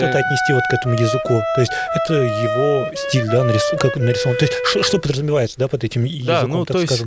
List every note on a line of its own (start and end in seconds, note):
0.00 0.84 F#5
0.84 1.24 D#5
1.24 1.66 E5
1.66 1.87 F#5
1.87 2.07 E5
2.07 2.91 D#5
2.93 3.14 C#5
3.14 3.24 D5
3.27 3.37 E5
3.37 3.75 D5
3.75 3.96 C#5
3.99 5.03 B4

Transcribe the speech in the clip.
что-то отнести вот к этому языку? То есть это его стиль, да, нарис... как нарисован. То есть что, что подразумевается, да, под этим языком, да, ну, так то скажем?